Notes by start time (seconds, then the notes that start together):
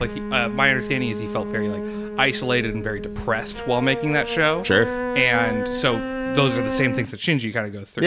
0.01 G#3
3.54 A#3
4.68 B3
5.88 C4